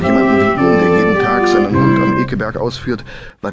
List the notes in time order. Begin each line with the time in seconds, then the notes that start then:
0.00 C4 G4 E5
0.57 F3 A4 D5
1.13 G3 B3 G4
1.39 F4
1.69 C3 G3 E4 C5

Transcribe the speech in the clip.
jemanden wie ihn, der jeden Tag seinen Hund am Ekeberg ausführt, war